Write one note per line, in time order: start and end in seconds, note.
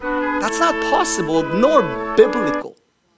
0.00 0.44 B3
0.00 0.45 D4
0.00 0.20 F#4
0.00 0.42 B4
0.20 0.41 G#4
0.41 1.32 A3
0.41 2.20 E4
0.41 1.29 A4
0.41 1.29 C#5
1.30 1.78 G#3
1.30 1.74 B4
1.30 1.98 B4
1.75 2.18 A3
1.75 2.18 C#5
1.99 2.18 A4
2.18 2.62 B3
2.18 2.62 D4
2.18 2.62 G#4
2.18 2.62 D5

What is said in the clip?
That's not possible nor biblical.